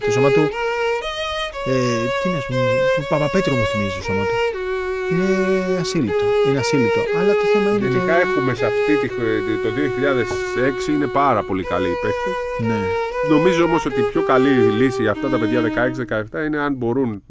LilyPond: \new Staff \with { instrumentName = "violin" } { \time 4/4 \tempo 4 = 119 gis'4 ais'4 dis''4 cis''4~ | cis''4 c''4 cis''2 | ais'4 fis'2. | gis'4 ais'4 gis'4. fis'8~ |
fis'4 gis'4 fis'2~ | fis'2. b'4~ | b'4 ais'4 b'4 ais'8 gis'8 | g'2 dis'2 | }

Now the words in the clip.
Το σώμα του. Ε, τι να σου πούμε, Παπαπέτρο μου θυμίζει το σώμα του. Είναι ασύλληπτο. Είναι ασύλληπτο. Αλλά το θέμα είναι Γενικά και. έχουμε σε αυτή τη, το 2006 είναι πάρα πολύ καλοί οι παίχτε. Ναι. Νομίζω όμως ότι η πιο καλή λύση για αυτά τα παιδιά 16-17 είναι αν μπορούν